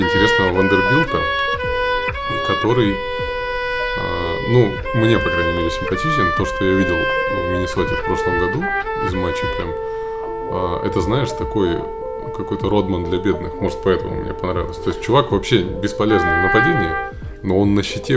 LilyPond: \new Staff \with { instrumentName = "oboe" } { \time 4/4 \tempo 4 = 112 ais'4 b'4 cis''4 b'4 | cis''4 b'2.~ | b'4 c''2 d''4 | c''2~ c''8 b'8 a'4 |
g'8 a'8 b'4 a'2~ | a'1~ | a'1~ | a'2 g'2 | }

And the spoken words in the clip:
интересного Вандербилта, который, ну, мне, по крайней мере, симпатичен. То, что я видел в Миннесоте в прошлом году из матчей прям, э, это, знаешь, такой какой-то Родман для бедных. Может, поэтому мне понравилось. То есть чувак вообще бесполезный в нападении, но он на щите